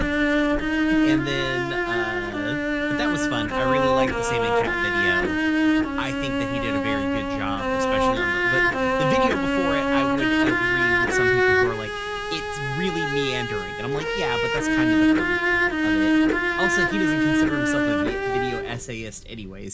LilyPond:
\new Staff \with { instrumentName = "cello" } { \time 4/4 \tempo 4 = 103 d'4 dis'4 f'2 | d'2 c'4 ais4 | f'4 dis'4 cis'2~ | cis'4 c'4 f'4 c'4 |
cis'4. dis'8 f'4 fis'4 | gis'1 | ais'4 dis'4 f'4 dis'4 | f'4 dis'4 d'4 g'4 | }